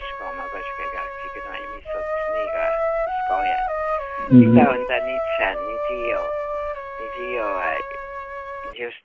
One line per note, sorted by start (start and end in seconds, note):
0.00 1.80 C#5
1.85 2.46 D#5
2.46 3.06 E5
3.06 3.67 F#5
3.67 3.98 D#5
3.98 4.29 C#5
4.29 4.90 B4
4.90 5.52 E5
5.52 6.73 D5
6.73 8.72 C#5